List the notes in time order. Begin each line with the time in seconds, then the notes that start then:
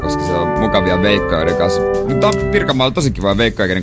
0.00 D3 D4 F#4 D5
0.69 F#3 A4
1.04 C4
1.36 G3 B3 G4
2.07 C3 G3 E5